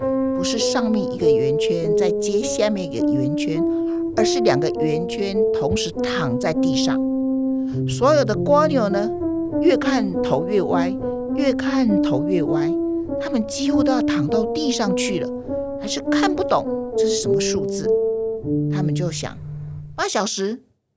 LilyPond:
\new Staff \with { instrumentName = "tuba" } { \time 4/4 \tempo 4 = 101 c'4 b4 a4 gis4 | cis'4 d'4 e'4 f'4 | ais4 a4 b4 c'4~ | c'4 c4 f4 f'8 e'8 |
d'8 c'8 b4 c'8 b8 c'4 | d'4 e'4 cis'4 d'4 | ais4 b4 cis'4 d'8 cis'8 | b8 a8 g4 a4 d4 | }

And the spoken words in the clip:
不是上面一个圆圈再接下面一个圆圈，而是两个圆圈同时躺在地上。所有的蜗牛呢，越看头越歪，越看头越歪，他们几乎都要躺到地上去了，还是看不懂这是什么数字。他们就想：八小时、